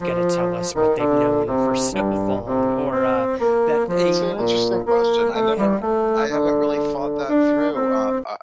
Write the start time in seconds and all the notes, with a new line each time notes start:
0.00 F3
0.75 D#3
0.97 D3
1.46 C3
1.92 G2
2.45 C3
2.91 C4
3.39 A#3
3.87 F3
4.36 A#2
4.85 A#3
5.32 A3
5.57 G3
5.80 A3
6.28 D3
7.27 D4
7.74 C4